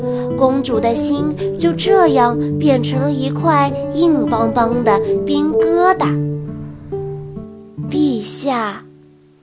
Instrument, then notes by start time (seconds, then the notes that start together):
tuba
0.00 B3
0.70 C#4
0.93 D4
1.17 F#3
1.38 G3
1.58 E3
1.84 A3
2.30 D3
3.68 C#4
4.10 D4
4.35 C#4
4.59 B3
4.83 A3
5.04 G3
5.50 A3
5.96 D3